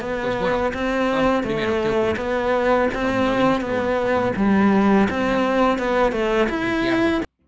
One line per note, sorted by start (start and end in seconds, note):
0.00 0.72 B3
0.73 1.43 C4
1.43 2.15 A3
2.16 2.88 B3
2.93 3.60 C4
3.60 4.32 B3
4.36 5.08 G3
5.10 5.78 C4
5.78 6.12 B3
6.12 6.48 A3
6.49 7.21 E4